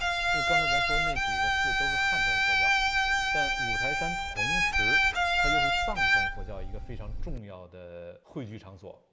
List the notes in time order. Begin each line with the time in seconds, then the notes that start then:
0.00 F5
1.15 G5
4.36 G#5
4.72 G5
5.15 F5
5.95 G5